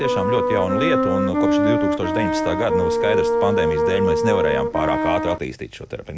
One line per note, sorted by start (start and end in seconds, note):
0.00 0.66 B3
0.66 1.31 C4
1.31 1.99 D4
2.01 2.68 D#4
2.68 4.70 A#3
4.73 5.38 D#4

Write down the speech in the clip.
tiešām ļoti jauna lieta un kopš 2019. gada, nu, skaidrs, ka pandēmijas dēļ mēs nevarējām pārāk ātri attīstīt šo terapiju.